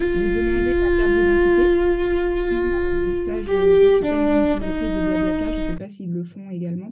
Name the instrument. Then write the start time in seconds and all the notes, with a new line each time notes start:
viola
0.00 F4
3.47 G4
4.02 D4
4.60 D#4